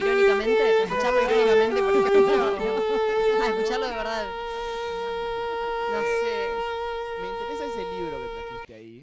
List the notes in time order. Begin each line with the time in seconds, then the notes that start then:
0.00 G4
0.44 A4
0.88 B4
1.28 A4
1.71 G4
2.59 A4
3.90 A#4